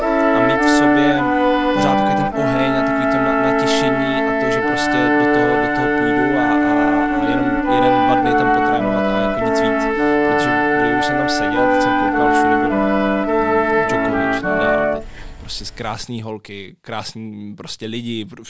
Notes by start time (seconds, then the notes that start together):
0.00 C#4 E4 A4 E5
0.57 D4 F#5
1.15 B3 B4
1.74 G3 G5
2.31 A3 C#4 A4 E5
4.61 D3 D4 F#5
6.48 D4
7.08 C#4
7.63 B3 B4 G5
8.21 A3 F#4 F#5
8.77 G3 B4 E5
9.37 A3 C#4 A4
9.94 D3 D4 F#5
10.97 D4
11.53 B3 B4 G5
12.11 A3 F#4 F#5
12.68 G3 B4 E5
13.26 A3 A4
13.83 A2 C#4
14.12 G4
14.41 D3 A3 F#4 D5